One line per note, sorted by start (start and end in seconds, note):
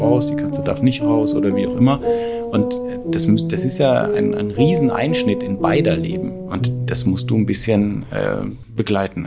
0.00 0.49 D4
0.49 1.00 C#4
1.00 1.49 D4
1.49 2.00 B3
2.03 2.54 A#3
2.54 3.04 B3
3.04 3.55 E3
3.55 4.00 F#3
4.00 4.51 G#3
4.56 5.07 A#3
5.08 5.58 B3
5.60 6.09 E3
6.09 6.59 F#3
6.59 7.60 B2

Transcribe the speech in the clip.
raus, die Katze darf nicht raus oder wie auch immer. Und äh, das, das ist ja ein, ein Rieseneinschnitt in beider Leben. Und das musst du ein bisschen äh, begleiten.